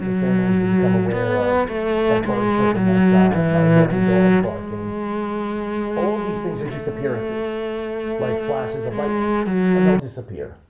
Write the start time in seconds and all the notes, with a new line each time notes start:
0.00 F#3
1.12 B3
1.68 A3
2.24 G#3
2.75 F#3
3.34 E3
3.90 F#3
4.43 G#3
6.69 A3
8.91 G#3
9.46 F#3